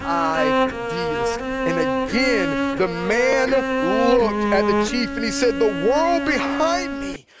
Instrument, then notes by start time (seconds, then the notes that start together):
cello
0.00 C#4
0.34 C4
0.70 A#3
1.39 C4
2.11 C#4
2.77 A#3
3.50 C4
4.20 G#3
4.87 C#4